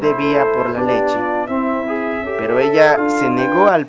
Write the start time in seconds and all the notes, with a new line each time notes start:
0.00 A3 E4 A4 C5
0.75 B3 D4 G4 D5
1.14 F4
1.46 C4 E4 E5
1.87 G#4
2.21 C#4 G4 A4
2.60 A4
2.95 D4 F4 F5
3.34 B4 G5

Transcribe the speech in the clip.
debía por la leche pero ella se negó al